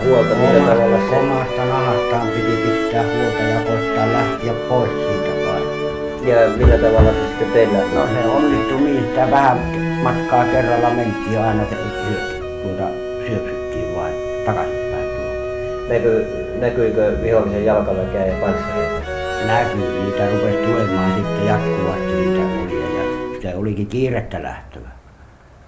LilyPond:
<<
  \new Staff \with { instrumentName = "violin" } { \time 4/4 \tempo 4 = 82 e''4 b'4 d''4 e''4 | fis''4 e''4 d''2~ | d''8 e''8 fis''2.~ | fis''4 gis''2. |
fis''4 dis''2.~ | dis''1~ | dis''4 e''4 fis''4 dis''4 | e''4 dis''8 cis''4. b'4 | }
  \new Staff \with { instrumentName = "violin" } { \time 4/4 g'8 a'8 b'2 a'4~ | a'4. g'8 fis'2~ | fis'8 g'8 a'4 b'4 cis''4 | b'2. cis''4~ |
cis''4 b'2.~ | b'1~ | b'2 cis''4 b'4~ | b'8 ais'8 b'4. ais'8 fis'4 | }
  \new Staff \with { instrumentName = "viola" } { \time 4/4 b4 g'4 fis'4 e'4 | d'4 cis'4 a2~ | a4 d'2 e'4 | dis'4 e'2. |
fis'1~ | fis'1~ | fis'4 gis'4 fis'2 | e'8 fis'8 gis'4 fis'8. e'16 dis'4 | }
  \new Staff \with { instrumentName = "cello" } { \time 4/4 e8 fis8 g8 a8 b4 cis'4 | d'4 a4 d2~ | d4 d'8 cis'8 b4 a4 | b4 e4 e'8 dis'8 cis'8 b8 |
ais4 b2.~ | b1~ | b8 ais8 gis4 ais4 b8 dis'8 | gis8 fis8 e4 fis4 b,4 | }
>>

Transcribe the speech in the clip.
huolta. Millä Omasta- tavalla se... Omasta nahastaan piti pitää huolta ja koittaa lähteä pois siitä vain. Ja millä tavalla se sitten teillä... No se onnistui niin, sitä vähän matkaa kerralla mentiin aina se hyök, tuota, syöksyttiin vain takaisinpäin tulo. Näky, näkyykö vihollisen jalkaväkeä ja panssareita? Näkyy, niitä rupesi tulemaan sitten jatkuvasti niitä oli ja se olikin kiirettä lähtöä.